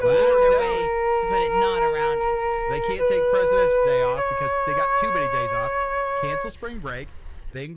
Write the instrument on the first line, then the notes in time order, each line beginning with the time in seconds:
flute
0.00 B4
0.59 A#4
2.98 B4
4.16 C#5